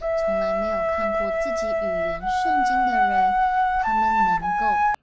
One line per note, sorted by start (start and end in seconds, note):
0.00 2.19 E5
2.19 3.83 F#5
3.83 4.38 A5
4.41 4.94 G#5